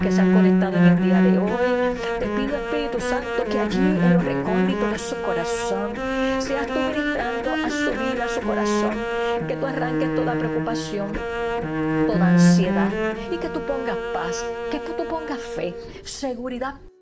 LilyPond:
\new Staff \with { instrumentName = "cello" } { \time 4/4 \tempo 4 = 121 fis4. f8 fis4 b4 | ais8 gis8 ais4 b8 ais8 gis8 fis8 | f8 cis8 fis8 gis8 ais2 | c'4 ais8 c'8 d'8 ais8 dis'8 d'8 |
c'8 ais8 gis4 ais4 dis4~ | dis2~ dis8 ais4 dis8~ | dis8 f4 g8 a8 ais4.~ | ais1 | }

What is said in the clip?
que se han conectado en el día de hoy. Te pido Espíritu Santo que allí en los recónditos de su corazón seas tú ministrando a su vida, a su corazón, que tú arranques toda preocupación toda ansiedad y que tú pongas paz, que tú pongas fe, seguridad